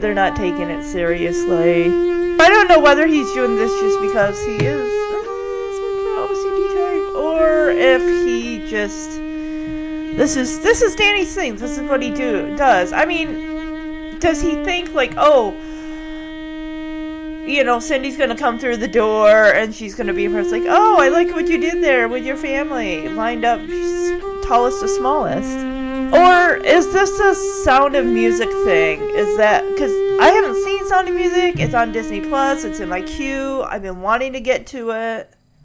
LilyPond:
\new Staff \with { instrumentName = "viola" } { \time 4/4 \tempo 4 = 57 d'4 f'2 g'4 | gis'4 g'2 f'4 | dis'2. d'4 | dis'4. d'8 dis'2~ |
dis'2. f'4~ | f'4 dis'4. f'8 g'4 | c'4 g'4. f'8 g'8 gis'8 | g'4. f'8 dis'2 | }